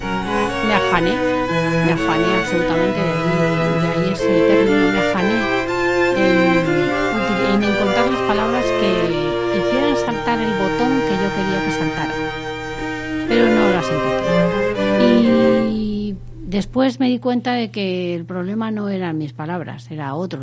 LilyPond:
<<
  \new Staff \with { instrumentName = "violin" } { \time 4/4 \tempo 4 = 122 fis''2. gis''4 | fis''4. e''2~ e''8~ | e''8 c''4 f''4 g''4 a''8~ | a''8 g''4 f''2 g''8 |
f''8 dis''2 d''4.~ | d''8 g''2.~ g''8~ | g''2. f''4 | dis''4 d''8 c''8 d''4 c''4 | }
  \new Staff \with { instrumentName = "violin" } { \time 4/4 ais'8 b'8 cis''4 b'2 | cis''4 b'2.~ | b'8 a'4. d''8 c''4.~ | c''2.~ c''8 d''8~ |
d''8 c''2 ais'4.~ | ais'1~ | ais'2. b'4 | c''2 b'4 g'4 | }
  \new Staff \with { instrumentName = "viola" } { \time 4/4 cis'4. fis'8 dis'4 e'4~ | e'4 dis'4 gis'2~ | gis'8 e'4 d'8 ais'8 a'8 g'8 f'8~ | f'8 e'4 f'8 g'8 gis'4 g'8~ |
g'4. f'2~ f'8~ | f'8 dis'2.~ dis'8~ | dis'2. f'4 | g'4 gis'4 d'8 f'8 dis'4 | }
  \new Staff \with { instrumentName = "cello" } { \time 4/4 fis8 gis8 ais4 b4 e4 | a4 b4 e2~ | e8 a4 d'4 e'4 f'8~ | f'8 c'4 d'4 c'4 b8~ |
b8 c'8 ais8 a4 ais4.~ | ais8 dis2.~ dis8~ | dis2 dis'4 d'4 | c'4 f8 g16 gis16 g4 c4 | }
>>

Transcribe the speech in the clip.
Me afané, me afané absolutamente de ahí, de ahí ese término, me afané en, en encontrar las palabras que hicieran saltar el botón que yo quería que saltara. Pero no las encontré. Y después me di cuenta de que el problema no eran mis palabras, era otro